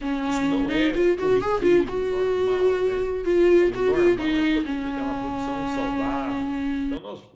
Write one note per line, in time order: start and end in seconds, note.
0.01 0.68 C#4
0.68 0.92 D#4
0.94 1.18 F4
1.18 1.41 F#4
1.41 1.61 G#4
1.61 1.84 F4
1.88 3.24 F#4
3.24 3.71 F4
3.74 3.94 F#4
3.94 4.17 F4
4.18 4.64 D#4
4.65 6.97 C#4